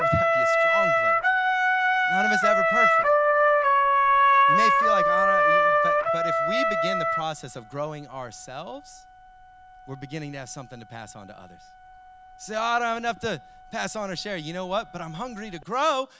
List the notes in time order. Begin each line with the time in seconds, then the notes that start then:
0.00 E5
1.22 F#5
2.43 E5
3.03 D5
3.63 C#5
4.82 D5
6.04 E5
7.24 F#5